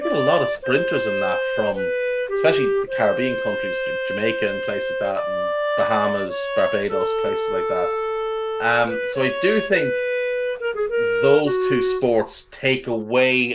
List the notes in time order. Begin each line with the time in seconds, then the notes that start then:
0.00 D5
0.62 C5
1.75 B4
2.29 G4
2.86 C5
5.14 D5
6.28 C#5
6.88 A4
8.87 B4
9.14 C#5
9.72 B4
10.60 A#4
10.74 G#4
10.89 A#4
11.44 F#4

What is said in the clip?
get a lot of sprinters in that from especially the Caribbean countries, Jamaica and places like that, and Bahamas, Barbados, places like that. Um, so I do think those two sports take away